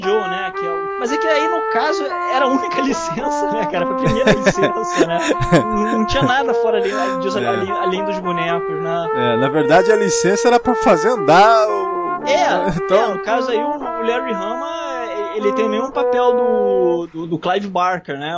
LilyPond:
\new Staff \with { instrumentName = "trombone" } { \time 4/4 \tempo 4 = 113 fis'4 g'4 a'4. g'8 | f'4. e'8 d'4 c'4~ | c'8 f'4 e'8 f'2 | ais4 c'4 g'8 f'8 dis'8 f'8 |
g'4 a'4 ais'2 | a'4 g'4 f'4 d'4 | g'4 c'8 d'8 e'2~ | e'4 c'4 b2 | }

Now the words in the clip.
Joe, né? Que é o... Mas é que aí, no caso, era a única licença, né, cara? Foi a primeira licença, né? Não, não, tinha nada fora ali, é. além, além, dos bonecos, né? É, na verdade a licença era para fazer andar o. É, então... É, no caso aí o Larry Hama, ele tem o mesmo papel do, do, do, Clive Barker, né?